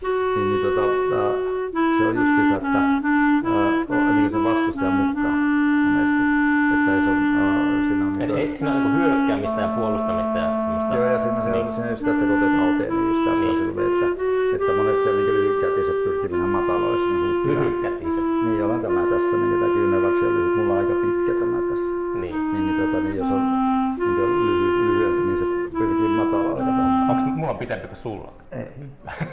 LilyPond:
\new Staff \with { instrumentName = "clarinet" } { \time 4/4 \tempo 4 = 70 fis'2 e'8 d'8 cis'8 d'8 | e'8 d'8 e'8 cis'8 d'2~ | d'2 cis'4 a4~ | a2 d'4 e'4 |
f'8 fis'8 g'2 f'4~ | f'4 e'4 f'2~ | f'2 dis'4 c'4 | f'2 e'4 c'4 | }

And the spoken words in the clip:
niin, niin tota, äh, se on justiinsa, että äh, niin sen vastustajan mukaan monesti. Että jos on, äh, siinä on Et, niin ei, siinä on niin hyökkäämistä ja puolustamista ja semmoista. Joo, ja siinä, siinä, niin. niin. siinä just tästä kun otetaan oteen, niin just tässä Niin. niin. se tulee, että, että monesti on niin lyhytkätiset pyrkiminen matalalle sinne huuppiin. Lyhytkätiset. Niin, jolla on tämä tässä, niin tämä kyynärvarsi on lyhyt. Mulla on aika pitkä tämä tässä. Niin. Niin, niin, tota, niin jos on niin lyhy, lyhyempi, niin se pyrkii matalalle. Onko mulla on pitempi kuin sulla? Ei.